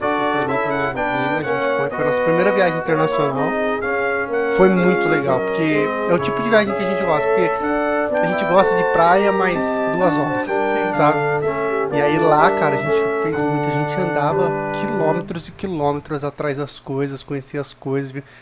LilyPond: <<
  \new Staff \with { instrumentName = "trumpet" } { \time 4/4 \tempo 4 = 126 d''4 e''8 fis''8 g''4 fis''4 | dis''2 cis''4 dis''4 | f''4 fis''4 f''4 dis''4~ | dis''4 cis''4 e''2 |
fis''4 g''4 a''4 ais''4 | a''2 g''4 f''4 | e''4 d''4 e''2 | fis''2 b'2 | }
  \new Staff \with { instrumentName = "horn" } { \time 4/4 a'2 b'4 cis''4 | b'2 cis''4 gis'4~ | gis'4 ais'4 f'4 ais'4 | gis'2 cis''2 |
d''2 c''4 ais'4 | dis''4 d''8 c''8 ais'4 a'4~ | a'8 g'8 f'4 ais'4 a'4~ | a'2 g'2 | }
  \new Staff \with { instrumentName = "trombone" } { \time 4/4 fis'4 e'4 d'4 cis'4 | fis'2~ fis'8 e'8 dis'4 | cis'1 | c'4 e'4 gis'4 a'4~ |
a'4 d'8 e'8 fis'4 g'4~ | g'4 fis'4 d'2 | cis'4 d'2 cis'4 | d'1 | }
  \new Staff \with { instrumentName = "tuba" } { \time 4/4 d'4 cis'4 b4 ais4 | b2 ais4 c'4 | cis'4 ais4 gis4 fis4 | gis4 cis4 cis'4 a4 |
d'4 b4 a4 g4 | c'4 d'4 g4 d4 | a4 ais8 a8 g4 a4 | d2 g2 | }
>>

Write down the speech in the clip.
Assim, pra mim, pra minha mina, a gente foi. Foi a nossa primeira viagem internacional. Foi muito legal, porque é o tipo de viagem que a gente gosta. Porque a gente gosta de praia, mais duas horas, Sim. sabe? E aí lá, cara, a gente fez muito. A gente andava quilômetros e quilômetros atrás das coisas, conhecia as coisas.